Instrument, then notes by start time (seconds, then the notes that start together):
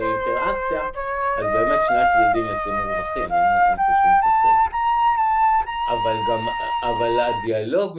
flute
0.00 C5
0.94 C#5
1.41 D#5
1.88 F5
2.34 D#5
3.29 F5
3.77 G5
4.21 A5
4.72 A#5
5.16 A5
5.65 A#5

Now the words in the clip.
אינטראקציה, אז באמת שני הצדדים יוצאים מורווחים, אין, אין פה שום ספק. אבל גם, אבל הדיאלוג